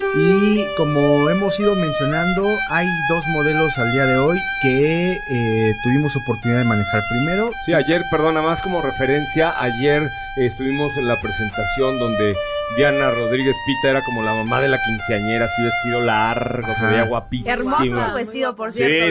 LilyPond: \new Staff \with { instrumentName = "violin" } { \time 4/4 \tempo 4 = 112 g'4 d''2 dis''4 | f''8 g''8 gis''4 g''4 f''4 | g''4 gis''2. | f''2 g''2~ |
g''1 | gis''4 g''8 f''8 dis''4 d''4~ | d''4 ais''4 a''4 g''4 | f''2. g''4 | }